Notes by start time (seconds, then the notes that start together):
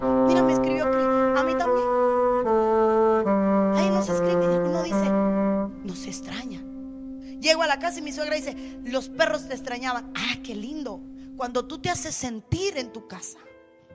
0.00 C3
0.81 C4
1.63 B3
2.43 A3
3.24 G3
4.06 F3
4.89 G3
5.68 C4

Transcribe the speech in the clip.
mira, me escribió Cris. A mí también. Ahí no se escribe. Uno dice, nos extraña. Llego a la casa y mi suegra dice, los perros te extrañaban. Ah, qué lindo. Cuando tú te haces sentir en tu casa.